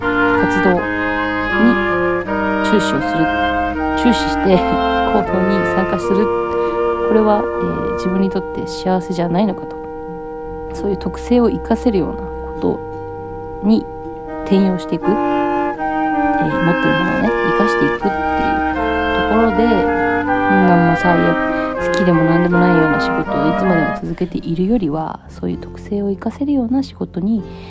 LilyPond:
<<
  \new Staff \with { instrumentName = "flute" } { \time 4/4 \tempo 4 = 80 ais'4 c''4 d''4 dis''4 | f''4 g''4 f''4 dis''4 | d''2. g''4~ | g''1~ |
g''1 | gis''4 g''4 gis''2 | g''4 f''2 g''8 f''8 | dis''4 c''4 ais'4 dis''4 | }
  \new Staff \with { instrumentName = "oboe" } { \time 4/4 f'8 g'8 gis'2 ais'4 | c''4 ais'4 c''4 a'4 | ais'1~ | ais'1~ |
ais'1~ | ais'2 c''4 d''4 | ais'4 c''4 ais'8 gis'8 g'4~ | g'4 gis'8 g'8 f'4 ais'8 gis'8 | }
  \new Staff \with { instrumentName = "clarinet" } { \time 4/4 d'4 dis'4 f'4 dis'4~ | dis'4. d'8 c'4 f'4~ | f'2. dis'4~ | dis'1~ |
dis'1 | f'4 dis'2 f'4 | dis'2 d'2 | dis'4 f'8 dis'8 d'8 c'8 ais4 | }
  \new Staff \with { instrumentName = "bassoon" } { \time 4/4 ais4 gis4 g8 f8 g4 | gis4 dis'4 a4 f4 | ais2 ais,4 dis4~ | dis1~ |
dis2. dis'4 | d'4 dis'8 d'8 c'4 ais4 | dis'4 a4 ais4 b4 | c'4 f4 ais8 gis8 g4 | }
>>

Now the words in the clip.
活動に注視をする注視して行動に参加する。これは、えー、自分にとって幸せじゃないのかと。そういう特性を生かせるようなことに転用していく、えー、持ってるものをね生かしていくっていうところで何もさや好きでも何でもないような仕事をいつまでも続けているよりはそういう特性を生かせるような仕事に、